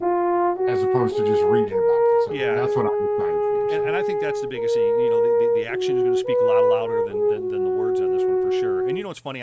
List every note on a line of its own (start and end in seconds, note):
0.01 0.56 F4
0.56 1.11 F#4
1.11 1.67 G#4
1.71 2.27 A#4
2.27 4.53 G#4
4.54 5.67 A#4
5.69 6.24 F#4
6.24 6.80 B4
6.80 7.08 A#4
7.10 7.35 G#4
7.35 9.04 F#4